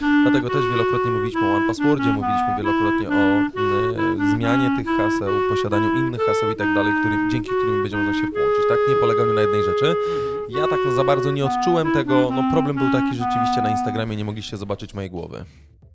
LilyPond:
\new Staff \with { instrumentName = "clarinet" } { \time 4/4 \tempo 4 = 137 d'4 fis'2 e'4 | d'8 cis'8 b4 e'4 d'4 | fis'4 e'8 d'8 cis'4 e'4 | fis'4 e'4 a'4 dis'4~ |
dis'4 fis'4 dis'4 gis'4~ | gis'1 | fis'2 b4 e'8 d'8 | c'4 cis'4 b2 | }